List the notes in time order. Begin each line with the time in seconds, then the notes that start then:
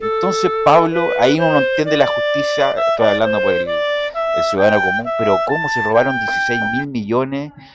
0.01 A4
0.91 B4
1.38 C5
1.84 D5
2.76 E5
2.98 D5
3.22 C5
3.66 D5
4.13 E5
4.57 G5
5.04 E5
5.48 A5
5.93 G5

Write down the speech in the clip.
Entonces, Pablo, ahí uno no entiende la justicia, estoy hablando por el, ciudadano común, pero ¿cómo se robaron 16 mil millones?